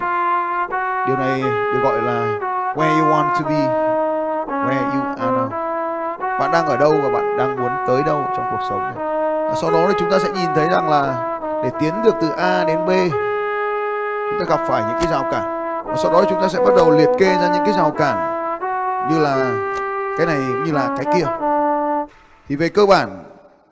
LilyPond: \new Staff \with { instrumentName = "trombone" } { \time 4/4 \tempo 4 = 87 f'4 fis'4 gis'4. fis'8 | f'4 dis'4. cis'4 c'8 | e'4 fis'4 gis'4 fis'4~ | fis'4 dis'4 gis'4 fis'4 |
e'8 dis'8 e'4 dis'4 gis'4~ | gis'4 e'2 dis'4 | b4 d'4 e'4 fis'4 | g'2 cis'8 d'16 e'16 d'4 | }